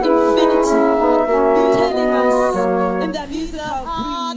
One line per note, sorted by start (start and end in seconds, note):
0.00 0.32 E4
0.00 0.96 E4
0.00 1.25 G#4
0.00 0.65 B4
0.35 0.64 D#4
0.64 0.95 C#4
0.64 1.89 E5
0.96 1.26 B3
0.96 1.27 D#4
1.26 1.88 A#3
1.26 1.90 C#4
1.26 3.14 F#4
1.89 2.50 B3
1.89 2.53 B3
1.89 2.52 D#5
2.50 3.15 F#3
2.50 3.13 A#3
2.50 3.16 C#5